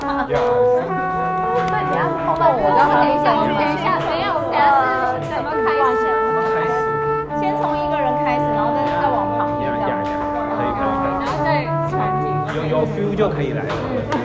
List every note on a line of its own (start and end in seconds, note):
0.00 0.28 C#4
0.28 0.86 B3
0.88 2.01 F#4
2.01 2.59 E4
2.61 3.77 D4
3.77 5.51 E4
5.51 7.26 A4
7.28 10.75 D4
10.75 11.34 C#4
11.34 11.63 D4
11.63 11.91 E4
11.91 12.49 F#4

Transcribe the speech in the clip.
呀，所以等下是那我就要等一下，我们等一下，等一下，我们等一下是怎么开始？我们怎么开始？先从一个人开始，然后再再往旁边这样。呀呀，可以可以然后再传进。有有 feel 就可以来了。